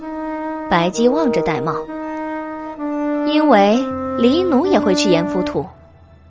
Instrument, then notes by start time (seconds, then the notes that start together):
bassoon
0.00 D#4
0.92 D#3
1.86 D#4
2.77 D4
3.71 C4
4.62 D4